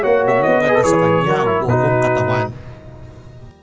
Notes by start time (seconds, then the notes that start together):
0.00 A#3 F#4 C#5 F#5
0.26 E5
0.43 B3 D#5
0.64 G#4 B4
0.74 A4
0.83 E3 G#4 C#5
1.24 F#3 F#4 A#4
1.45 E4
1.66 B2 D#4 F#4 B4